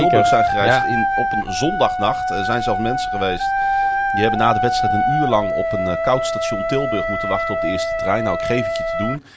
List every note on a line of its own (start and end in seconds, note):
0.00 0.47 F5
0.47 1.44 G5
1.44 3.37 F#5
3.37 4.34 G5
4.34 5.29 F#5
5.29 9.16 E5